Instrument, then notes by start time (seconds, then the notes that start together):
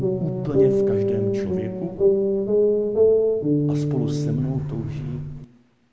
tuba
0.00 F#3
0.53 G3
1.48 F#3
1.98 G3
2.46 G#3
2.94 A3
3.41 D3